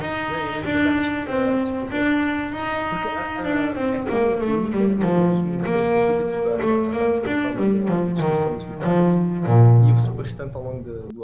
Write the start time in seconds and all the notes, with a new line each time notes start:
0.00 D#4
0.65 D4
1.27 C4
1.91 D4
2.51 D#4
3.44 D4
3.75 C4
4.09 A#3
4.40 A3
4.72 G3
5.02 F3
5.65 A#3
6.61 A3
6.92 A#3
7.26 D4
7.56 G3
7.88 F3
8.19 D#3
8.83 F3
9.46 A#2